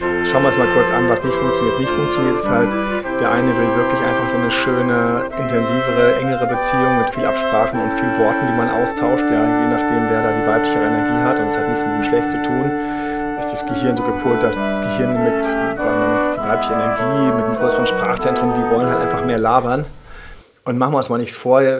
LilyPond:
<<
  \new Staff \with { instrumentName = "flute" } { \time 4/4 \tempo 4 = 99 c''2. d''4~ | d''4 c''2.~ | c''8. e''4. f''8 g''4 e''16~ | e''8. g''2 fis''4~ fis''16~ |
fis''1~ | fis''1 | e''2 d''4 e''8 d''8 | cis''4 b'4 a'4 gis'4 | }
  \new Staff \with { instrumentName = "oboe" } { \time 4/4 a'2 c''2 | b'4 g'2.~ | g'8. c''2 d''4 c''16~ | c''8. a'2.~ a'16~ |
a'1~ | a'2. b'4~ | b'4 a'8 g'8 fis'4 e'4~ | e'4 fis'4 e'8 dis'8 e'4 | }
  \new Staff \with { instrumentName = "clarinet" } { \time 4/4 f'2 g'4 f'4 | d'8 e'16 f'16 e'2.~ | e'8. g'2.~ g'16~ | g'8. e'2 d'4~ d'16~ |
d'1~ | d'1~ | d'4 cis'4 d'4 b4 | a4. fis8 b2 | }
  \new Staff \with { instrumentName = "bassoon" } { \time 4/4 f,4 f4 e4 d,8 d8 | g4 c2.~ | c8. c'2 b4 c'16~ | c'8. cis'2 d'4~ d'16~ |
d'8. d2.~ d16~ | d2 d'8 cis'8 b8 a8 | g4 a4 b4 gis4 | a4 dis4 b,4 e4 | }
>>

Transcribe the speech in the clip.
schauen wir es mal kurz an, was nicht funktioniert. Nicht funktioniert ist halt, der eine will wirklich einfach so eine schöne, intensivere, engere Beziehung mit viel Absprachen und viel Worten, die man austauscht, ja, je nachdem, wer da die weiblichere Energie hat und es hat nichts mit dem Geschlecht zu tun ist das Gehirn so gepolt, dass Gehirne mit, man nennt es die weibliche Energie, mit einem größeren Sprachzentrum, die wollen halt einfach mehr labern. Und machen wir uns mal nichts vor,